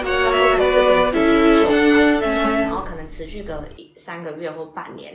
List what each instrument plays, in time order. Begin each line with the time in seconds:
0.00 cello A#3, viola F#4, violin C#5 F#5
0.32 violin E5
0.58 cello B3, violin B4 D5
1.12 cello C#4, viola E4, violin A4 E5
1.66 viola D4, cello D4, violin F#5
2.20 cello A3, viola C#4, violin E5